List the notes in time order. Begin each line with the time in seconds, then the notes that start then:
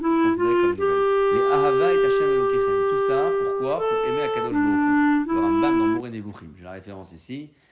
0.00 E4
0.36 F4
0.77 G4
3.76 A4
4.50 D4
5.25 E4